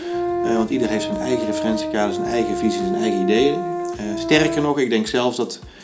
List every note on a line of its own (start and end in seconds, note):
0.00 0.67 F4
0.67 1.99 D#4
1.99 3.99 F4
4.01 4.67 E4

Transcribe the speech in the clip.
Uh, want ieder heeft zijn eigen referentiekader, zijn eigen visie, zijn eigen ideeën. Sterker nog, ik denk zelfs dat